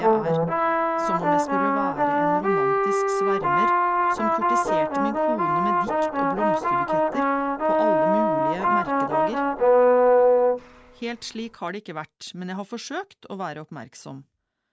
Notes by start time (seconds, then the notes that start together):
0.00 A3
0.22 E3
0.47 E4
1.22 D4
1.46 C#4
1.96 D4
2.43 G4
3.43 F4
4.17 E4
4.41 F4
4.67 D#4
4.90 C#4
5.14 D#4
5.38 F4
5.89 D#4
6.12 C#4
6.37 D#4
6.63 F4
6.87 D#4
7.12 C#4
7.59 D#4
8.62 F4
8.85 C#4
9.11 D#4
9.32 C#4
9.59 B3